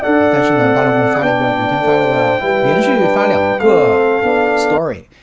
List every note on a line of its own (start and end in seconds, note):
0.00 0.59 D4
0.00 1.22 A4
0.00 1.80 D5
0.00 1.22 F#5
0.59 1.19 C4
1.21 1.80 B3
1.21 2.39 D4
1.21 3.59 G5
1.80 2.40 A3
1.80 2.42 C5
2.39 3.58 G3
2.39 2.99 E4
2.39 3.60 B4
2.99 3.59 D4
3.58 4.19 A3
3.58 4.22 C4
3.58 4.78 A4
3.58 4.78 F5
4.22 4.78 B3
4.22 4.78 D4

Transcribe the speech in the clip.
啊。但是呢，巴洛贡发了一个，有一天发了个连续发两个 story。